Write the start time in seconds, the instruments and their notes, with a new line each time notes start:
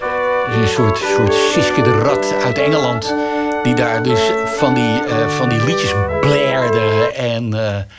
0.00 tuba B3, trombone F#4, horn B4, trumpet D5
0.50 tuba F#3, horn A4
0.75 trombone E4, trumpet C#5
0.99 tuba G3, trombone D4, horn G4, trumpet B4
1.26 tuba A3, trumpet C#5
1.51 tuba B3, horn F#4, trumpet D5
1.78 tuba A3
2.02 tuba G3, horn B4, trumpet E5
2.54 tuba A3, trombone C#4, horn A4
3.02 trombone D4, tuba D4, trumpet F#5
4.06 trombone A3, tuba C#4, trumpet E5
4.56 trombone D4, tuba D4, trumpet F#5
5.07 tuba D3, trombone F#4, trumpet D5
5.59 tuba G3, trombone G4, horn B4
5.85 trombone F#4
6.08 tuba G#3, trombone E4, trumpet E5
6.60 tuba A3, horn A4, trumpet C5